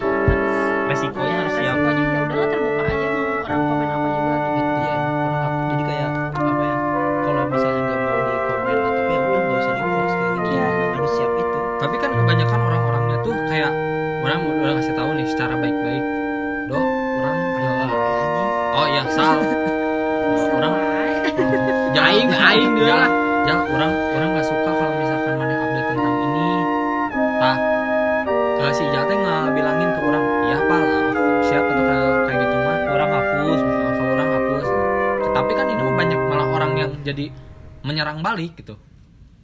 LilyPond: <<
  \new Staff \with { instrumentName = "trumpet" } { \time 4/4 \tempo 4 = 52 a'4 d''4 e''4 fis''4~ | fis''4. d''4 e''4 f''8~ | f''4 dis''8 d''2 g''8~ | g''2~ g''8 a''4 ais''8~ |
ais''8 g''2 gis''4 f''8~ | f''8 g''4. gis''8 ais''4 gis''8~ | gis''8 ais''4 gis''4 g''8 f''4 | g''8 f''8 dis''4 d''8 c''4. | }
  \new Staff \with { instrumentName = "horn" } { \time 4/4 e'4 a'2.~ | a'2 b'8 c''4.~ | c''8 ais'8 a'8 ais'2~ ais'8~ | ais'2~ ais'8 c''4 d''8~ |
d''8 ais'2 c''4 ais'8~ | ais'2.~ ais'8 dis''8~ | dis''8 d''4 dis''8 ais'4 b'8 c''8 | d''4. c''8 b'4 g'4 | }
  \new Staff \with { instrumentName = "trombone" } { \time 4/4 cis'4 d'4. cis'8 d'4~ | d'4. f'4 g'4 c'8~ | c'8 f'2. dis'8~ | dis'2.~ dis'8 f'8~ |
f'8 dis'2. f'8~ | f'8 dis'2 f'4 dis'8~ | dis'8 g'4. f'8 g'8 gis'4 | g'2 f'8 dis'4. | }
  \new Staff \with { instrumentName = "tuba" } { \time 4/4 g4 fis8 d8 a4 d4~ | d4. d'4 c'8 ais8 a8 | g8 f4 ais4 ais,4 dis8~ | dis8 dis'4 d'4 c'4 ais8~ |
ais8 dis'4 d'4 c'4 d'8~ | d'8 dis'2 d'4 c'8~ | c'8 ais4 c'8 d'8 dis'8 d'8 c'8 | b8 g8 c'4 g4 c4 | }
>>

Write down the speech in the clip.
harus resikonya ya harus siap. resikonya ya udahlah terbuka aja mau orang komen apa juga gitu. Betul. Ya orang jadi kayak apa ya kalau misalnya nggak mau di komen atau apa ya udah nggak usah di post kayak gitu. Iya, harus bener. siap itu. Tapi kan kebanyakan orang-orangnya tuh kayak orang udah ngasih tahu nih secara baik-baik do orang ayo eh, wae anjing. oh iya sal. Eh, orang. Jal, Aing- aing Jal, lah. Jal, orang orang nggak suka kalau misalkan mana update tentang ini. Tah. Eh, si Jal teh ngebilangin ke orang iya pal oh siap atau kayak kayak gitu mah? Kurang hapus Eh, ke orang hapus. Ya. tapi kan ini mah banyak malah orang yang jadi menyerang balik gitu.